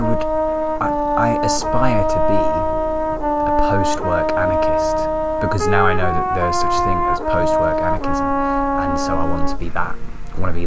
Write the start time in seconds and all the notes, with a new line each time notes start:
0.00 D#4
0.80 D4
1.63 D#4
3.20 D4
4.01 D#4
5.59 G#4
6.00 F#4
6.40 F4
7.20 D#4
7.99 C#4